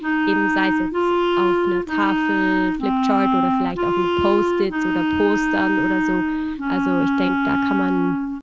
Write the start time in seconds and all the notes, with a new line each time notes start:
0.00 D#4
0.91 F4
1.86 D#4
2.78 C4
3.74 F4
4.69 D#4
6.57 C#4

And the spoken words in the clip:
eben sei es jetzt auf einer Tafel, Flipchart oder vielleicht auch mit Post-its oder Postern oder so. Also ich denke, da kann man